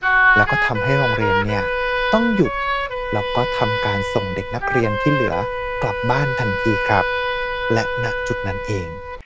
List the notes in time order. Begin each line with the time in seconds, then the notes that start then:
0.02 F#4
0.46 G#4
0.74 B4
1.19 A#4
1.47 B4
2.43 C#5
2.89 B4
4.60 G4
4.82 C5
5.30 B4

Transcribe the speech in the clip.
แล้วก็ทำให้โรงเรียนเนี่ยต้องหยุดแล้วก็ทำการส่งเด็กนักเรียนที่เหลือกลับบ้านทันทีครับและณจุดนั้นเอง